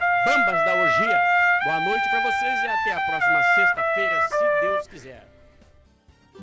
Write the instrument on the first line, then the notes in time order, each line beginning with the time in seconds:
trumpet
0.00 F5
0.52 E5
1.06 F5
1.60 G5
2.67 A5
2.96 G5
3.20 F5
3.76 E5
4.31 D5